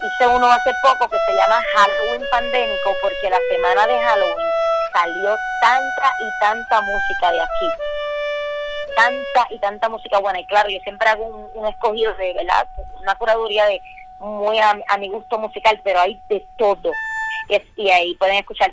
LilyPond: \new Staff \with { instrumentName = "clarinet" } { \time 4/4 \tempo 4 = 110 fis''2 e''4 d''4 | cis''2 b'4 d''4 | e''4 fis''2.~ | fis''16 g''4 fis''8 e''8 d''4.~ d''16~ |
d''16 cis''4 fis''2~ fis''8.~ | fis''1~ | fis''1~ | fis''2. a''4 | }